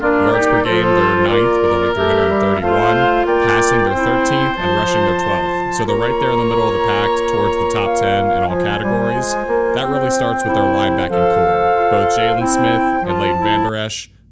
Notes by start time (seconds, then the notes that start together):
0.00 A#3 D4 F4 D5
0.32 D#4 G4
0.63 F3 F4 A4 C5
1.27 A#3 A#4 D5
1.95 A3 G4 E5
2.28 G3
2.60 A3 F4 C5 F5
3.25 A#3 D5 G5
3.89 C4 E4 C5
4.55 F3 F4 A5
5.85 A#3 C#5 A#5
7.83 F5
8.47 F3 C5 G#5
8.82 G3
9.13 G#3
9.47 A#3
9.80 C4 G5
10.44 C3 E4
11.08 F3 A4 F5
11.74 F4
12.37 C4 E4 G5
13.01 F3 F4
13.07 A5
13.38 E4